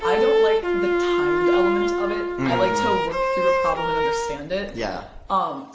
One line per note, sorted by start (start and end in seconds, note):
0.00 0.62 A4
0.62 2.47 F4
2.47 3.10 A#4
3.12 3.74 C5
3.75 4.38 A#4